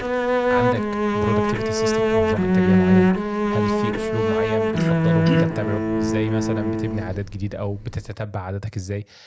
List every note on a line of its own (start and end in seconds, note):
0.00 0.76 B3
0.76 1.55 G#3
1.57 2.36 A3
2.37 3.15 F#3
3.15 3.94 G#3
3.96 4.74 A3
4.74 5.50 E3
5.50 7.08 A2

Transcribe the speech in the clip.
عندك productivity system أو نظام إنتاجية معين هل في أسلوب معين بتفضله بتتبعه؟ إزاي مثلا بتبني عادات جديدة أو بتتتبع عاداتك إزاي؟